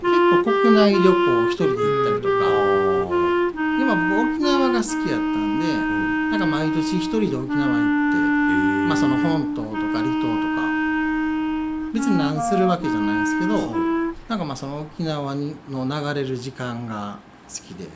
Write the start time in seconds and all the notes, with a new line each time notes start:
0.02 F4
0.44 G4
0.90 F4
1.57 G4
1.75 G#4
2.22 G4
3.07 F4
3.53 D#4
4.39 F4
4.85 D#4
7.46 D4
9.71 D#4
11.92 C#4
12.32 A#3
12.80 D#4
13.68 E4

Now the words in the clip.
結構国内旅行一人で行ったりとか。ー。でまあ僕沖縄が好きやったんでうん。なんか毎年一人で沖縄行って、へえまあ、その本島とか離島とか。別に何するわけじゃないんですけど、はい。なんかまあその沖縄にの流れる時間が好きで。